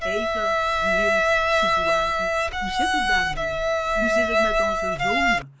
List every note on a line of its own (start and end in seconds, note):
0.00 2.50 E5
2.52 3.35 F#5
3.36 4.98 E5
4.98 5.40 F5